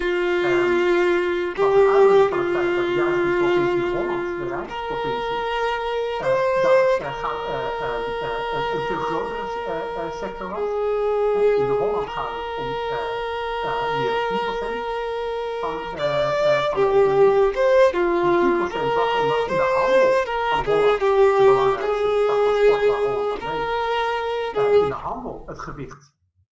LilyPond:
\new Staff \with { instrumentName = "violin" } { \time 4/4 \tempo 4 = 77 f'2 g'4 f'4~ | f'2 ais'2 | c''4 ais'2.~ | ais'4. gis'2 ais'8~ |
ais'1~ | ais'8 d''4 g'4 c''8 f'4 | ais'4 c''4 ais'8 gis'8 g'4 | gis'2 ais'4. gis'8 | }